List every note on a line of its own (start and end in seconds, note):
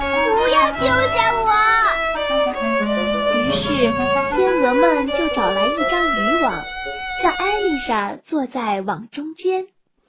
0.00 0.36 C#5
0.36 0.73 D#5
0.73 1.45 E5
1.46 1.82 F#5
1.83 2.16 E5
2.16 2.52 D5
2.54 2.86 C#5
2.86 3.58 D5
3.62 4.33 C#5
4.33 5.05 B4
5.07 5.77 D5
5.77 6.49 E5
6.49 7.93 F#5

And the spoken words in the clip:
不要丢下我！”于是，天鹅们就找来一张渔网，让艾丽莎坐在网中间。